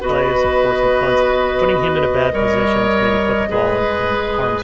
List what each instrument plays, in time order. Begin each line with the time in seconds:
0.00 bassoon B3, clarinet F#4, oboe B4, flute D#5
2.31 bassoon G3, clarinet A#4, oboe C#5
3.48 bassoon G#3, clarinet G#4, oboe B4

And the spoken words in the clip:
plays, forcing punts, putting him in a bad position to maybe put the ball in, in harm's